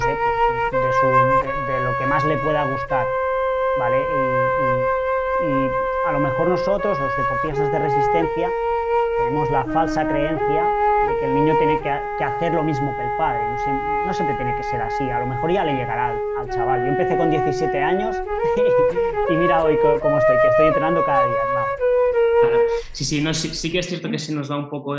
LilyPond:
\new Staff \with { instrumentName = "flute" } { \time 4/4 \tempo 4 = 84 ais'4 c''4 cis''2 | c''1~ | c''4. cis''4 gis'4 ais'8~ | ais'4. dis'4 gis'4 ais'8~ |
ais'8 gis'2.~ gis'8~ | gis'2. fis'4~ | fis'4. gis'16 ais'16 b'8 ais'16 gis'16 cis''8 ais'8 | dis''4 cis''4. b'8 ais'4 | }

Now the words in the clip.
sé, pues de, de, su, de, lo que más le pueda gustar, ¿vale? Y, y, y, a lo mejor nosotros, los deportistas de resistencia, tenemos la falsa creencia de que el niño tiene que, que hacer lo mismo que el padre. No siempre, no siempre, tiene que ser así. A lo mejor ya le llegará al, al chaval. Yo empecé con 17 años y, y mira hoy cómo estoy, que estoy entrenando cada día. No, Claro, sí, sí, no, sí, sí, que es cierto que se nos va un poco